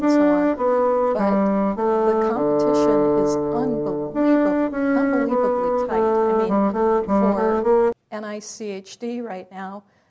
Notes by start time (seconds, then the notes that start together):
0.00 D4
0.57 B3
1.17 G3
1.75 A3
2.33 D3
4.13 D4
4.71 C#4
5.28 B3
5.89 A3
6.48 G3
6.72 A3
7.07 G3
7.35 A3
7.63 A#3